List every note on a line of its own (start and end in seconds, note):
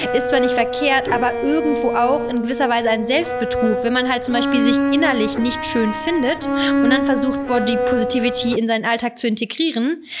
0.00 1.07 B3
1.10 3.23 A#3
3.23 4.29 B3
4.29 5.36 C#4
5.38 6.40 D#4
6.40 7.46 C#4
7.46 8.53 B3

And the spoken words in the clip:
ist zwar nicht verkehrt, aber irgendwo auch in gewisser Weise ein Selbstbetrug, wenn man halt zum Beispiel sich innerlich nicht schön findet und dann versucht Body Positivity in seinen Alltag zu integrieren,